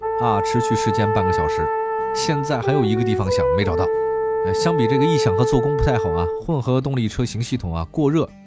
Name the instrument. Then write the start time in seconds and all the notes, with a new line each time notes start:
horn
0.01 A4
2.62 G4
2.82 F#4
3.25 B4
3.61 A4